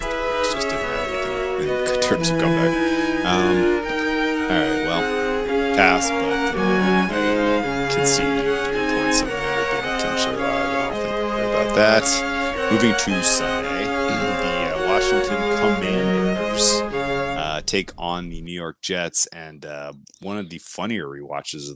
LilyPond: <<
  \new Staff \with { instrumentName = "violin" } { \time 4/4 \tempo 4 = 110 e''2. dis''4 | gis''2. g''4 | fis''2 f''4. fis''8 | gis''4 fis''8 f''2 fis''8 |
gis''4 fis''2 f''4 | dis''2 f''4 fis''4 | gis''8 fis''8 f''2 fis''4 | f''4 dis''2 f''4 | }
  \new Staff \with { instrumentName = "violin" } { \time 4/4 b'4 cis''2 b'4~ | b'2 ais'2~ | ais'4 gis'2 ais'4 | fis'4 c''4 gis'2~ |
gis'4 cis''4 dis''4 cis''4 | c''2 cis''2 | dis''4 cis''2.~ | cis''2 c''4 cis''4 | }
  \new Staff \with { instrumentName = "viola" } { \time 4/4 gis'2 fis'2 | e'2 f'4 dis'4~ | dis'2 cis'2 | ais8 cis'8 dis'4 cis'2 |
dis'4 ais'4 gis'2~ | gis'2. ais'4 | gis'2. fis'4 | gis'4 ais'4 gis'2 | }
  \new Staff \with { instrumentName = "cello" } { \time 4/4 e'8 dis'8 cis'8 b8 ais4 b4 | e4 dis'4 d'4 dis'4~ | dis'4 c'4 cis'4 ais4 | fis4 gis4 cis4 cis'4 |
c'4 ais4 c'4 cis'4 | gis2 cis'4 c'8 ais8 | c'4 cis'4 c'4 ais4 | gis4 fis4 gis4 cis4 | }
>>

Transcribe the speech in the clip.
The Cowboys just didn't have anything in terms of comeback. Um, all right, well, pass, but uh, I concede your points on the under being potentially live, and I'll think harder about that. Moving to Sunday, the uh, Washington Commanders uh, take on the New York Jets, and uh, one of the funnier rewatches of